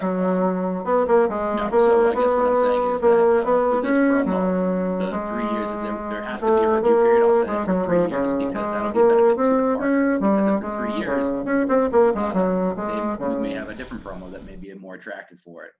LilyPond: \new Staff \with { instrumentName = "bassoon" } { \time 4/4 \tempo 4 = 141 fis2 b8 ais8 gis4 | ais4 b2 ais4 | b4 cis'4 fis2 | gis2. a4 |
ais4. gis8 fis8 f8 cis4 | gis4 ais4 c'4 cis'4 | g4 gis4 cis4 cis'8 c'8 | ais8 gis8 fis4 gis4 cis4 | }